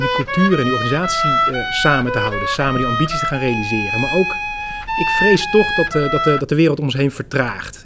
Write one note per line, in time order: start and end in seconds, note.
0.00 0.23 B4
0.27 0.50 C#5
0.50 1.01 D#5
1.02 1.52 E5
1.52 2.04 F#5
2.06 2.31 B4
2.31 2.56 C#5
2.59 3.09 D#5
3.09 3.32 E5
3.32 4.86 G#5
4.87 5.38 A5
5.39 5.90 G#5
5.90 6.41 E5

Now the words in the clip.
die cultuur en die organisatie uh, samen te houden, samen die ambities te gaan realiseren. Maar ook, ik vrees toch dat, de, dat, de, dat de wereld om ons heen vertraagt.